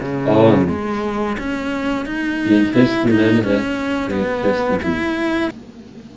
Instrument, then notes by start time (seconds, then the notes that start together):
cello
0.00 C#3
0.67 G#3
1.38 C#4
2.05 D#4
2.73 E4
3.10 D#4
3.43 C#4
4.10 B3
4.82 E4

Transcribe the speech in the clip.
annet i en kristen menighet og i et kristent liv.